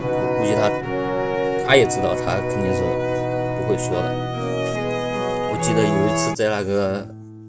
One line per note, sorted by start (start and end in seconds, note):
0.00 0.83 B2
0.00 0.81 D#4
0.00 4.73 F#4
0.00 0.82 B4
0.81 1.66 F#3
0.81 1.63 C#4
0.81 1.65 A#4
1.65 3.92 B2
1.65 4.33 D#4
1.65 3.92 B4
3.92 4.33 B3
3.92 5.56 D#5
4.33 4.74 A#3
4.33 4.74 C#4
4.73 5.14 G#3
4.73 5.56 B3
4.73 6.35 G#4
5.14 5.55 F#3
5.55 6.35 E3
5.55 6.35 E4
5.55 6.35 C#5